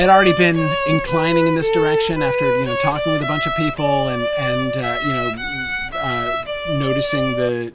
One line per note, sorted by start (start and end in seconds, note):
0.00 0.53 D5
0.54 1.06 C#5
1.06 1.59 B4
1.59 2.13 A4
2.15 2.65 B4
2.65 2.92 C#5
2.94 3.21 D5
3.21 3.74 E5
3.77 4.82 D5
4.82 5.35 E5
5.36 5.90 F#5
5.91 6.45 E5
6.46 7.49 D5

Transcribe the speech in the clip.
had already been inclining in this direction after you know talking with a bunch of people and and uh, you know. Uh, noticing the